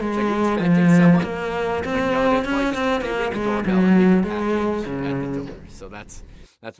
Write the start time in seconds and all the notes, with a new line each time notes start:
0.00 G#3
0.59 F3
1.23 A#3
1.84 C4
2.44 C#4
2.74 C4
3.01 A#3
3.34 G#3
3.66 F#3
4.23 G#3
4.85 C#3